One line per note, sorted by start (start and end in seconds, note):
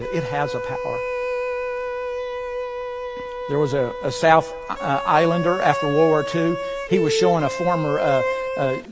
0.01 4.76 B4
4.76 6.89 C#5
6.89 7.36 A4
7.39 8.82 C5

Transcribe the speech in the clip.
it. It has a power. There was a, a South uh, Islander after World War II. He was showing a former uh, uh,